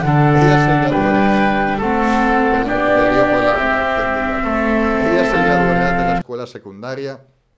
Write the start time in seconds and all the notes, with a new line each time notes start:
0.00 D3 D4 A4 F#5
0.90 G3 B4 G5
1.77 A3 C4 A4 F#5
2.65 B3 D4 G4 D5
3.56 C4 E5
4.43 A3 A4
5.32 F3 F5